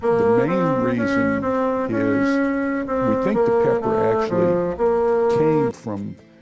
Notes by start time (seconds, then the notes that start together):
0.02 A#3
0.47 C4
0.97 C#4
1.41 C4
1.90 C#4
2.87 C4
3.33 A#3
3.80 A3
4.29 F3
4.77 A#3